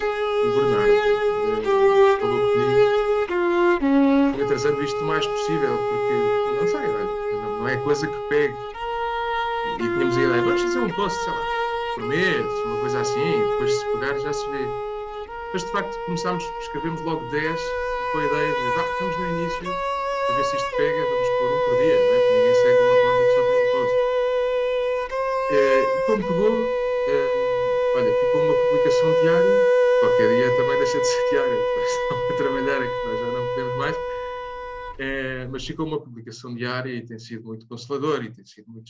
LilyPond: \new Staff \with { instrumentName = "violin" } { \time 4/4 \tempo 4 = 55 gis'4. g'8 gis'4 f'8 cis'8 | gis'1 | ais'4 f'4 ais'4 gis'4~ | gis'2 ais'2 |
b'2 cis''4 b'4~ | b'2. c''4 | b'1~ | b'1 | }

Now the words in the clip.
o Bernardo eh, falou comigo, fui atrasando isto o mais possível, porque não sei, olha, não, não é coisa que pegue. E tínhamos a ideia, vamos fazer um post, sei lá, por mês, uma coisa assim, depois se pegar já se vê. Mas de facto começámos, escrevemos logo 10 e com a ideia de, vá, estamos no início, a ver se isto pega, vamos pôr um por dia, não é? porque ninguém segue uma conta que só tem um post. Eh, como pegou, eh, olha, ficou uma publicação diária, qualquer dia também deixa de ser diária, estão a trabalhar aqui, nós já não podemos mais, é, mas ficou uma publicação diária e tem sido muito consolador e tem sido muito